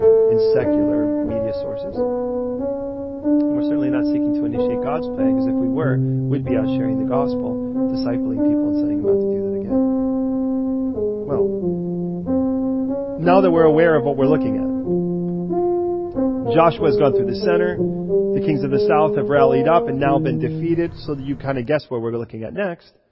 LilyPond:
\new Staff \with { instrumentName = "tuba" } { \time 4/4 \tempo 4 = 93 a4 d'4 cis'4 b4 | cis'4 d'2 b4 | c'4 c4 c'4 b4 | c'4 d'4 g4 c'4~ |
c'4 gis8 g8 f4 c'4 | cis'8 c'8 ais4 c'4 f4 | f'4 c'8 ais8 gis8 g8 gis8 f8 | g4 gis4 ais4 dis4 | }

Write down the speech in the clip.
and secular media sources. And we're certainly not seeking to initiate God's plan because if we were, we'd be out sharing the gospel, discipling people and sending them out to do that again. Well, now that we're aware of what we're looking at, Joshua has gone through the center. The kings of the south have rallied up and now been defeated so that you kind of guess where we're looking at next.